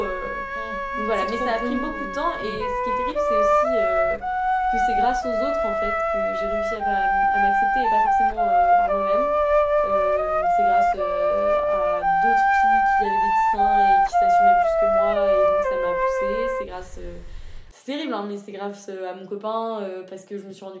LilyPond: \new Staff \with { instrumentName = "flute" } { \time 4/4 \tempo 4 = 115 cis''1~ | cis''4 b'4 d''4 e''4 | fis''2 e''2~ | e''4 g''2 a''8 g''8 |
f''4 d''2~ d''8 dis''8 | f''4 d''2 g''4~ | g''4 a''4 g''4 f''4 | e''4 d''4 c''2 | }